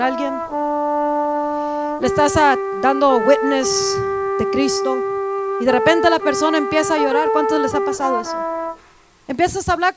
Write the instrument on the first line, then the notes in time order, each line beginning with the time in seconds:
trombone
0.00 E4
0.50 D4
2.01 G4
3.08 A4
3.60 G4
5.66 A4
6.19 G4
6.96 A4
7.09 A#4
7.22 A4
7.71 G4
8.01 F4
8.24 E4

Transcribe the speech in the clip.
alguien? Le estás ah, dando witness de Cristo y de repente la persona empieza a llorar. ¿Cuántos les ha pasado eso? Empiezas a hablar